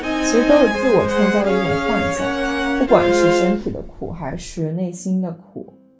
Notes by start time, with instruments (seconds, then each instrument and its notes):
0.00 cello C4, viola D#4, violin D#5 G#5
0.70 cello G#3, viola G#4, violin C5
1.07 violin F#5
1.44 cello C#4, violin C#5 F5
2.17 cello A#3, viola C#4, violin F#5
2.86 cello G#3, viola F4, violin C5 F5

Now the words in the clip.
其实都是自我创造的一种幻想。不管是身体的苦还是内心的苦。